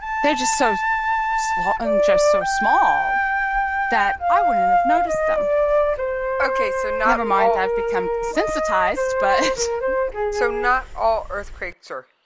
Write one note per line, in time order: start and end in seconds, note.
0.00 1.78 A5
1.83 2.40 D5
2.40 4.18 G5
4.19 5.07 F5
5.07 5.36 D#5
5.36 5.95 D5
5.97 7.16 C5
7.16 8.33 A#4
8.33 8.92 D#5
8.95 9.55 C5
9.55 9.80 A#4
9.80 10.10 C5
10.13 10.73 G#4